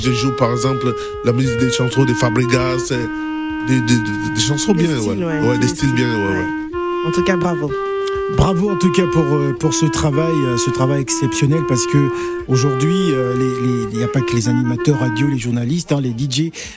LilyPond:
\new Staff \with { instrumentName = "clarinet" } { \time 4/4 \tempo 4 = 125 gis'2. ais'4 | dis'4 f'4 dis'2~ | dis'2. d'4 | dis'2 f'2 |
g'2 f'2 | e'4 f'2 e'4 | f'2 g'2~ | g'4 gis'8 f'8 d'8 dis'16 f'16 dis'4 | }